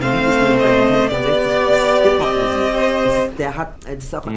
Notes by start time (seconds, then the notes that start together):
0.00 A3 C4 C5 F5
0.59 D#5
1.07 B3 G4 D5
2.19 C4 D#5
2.74 C5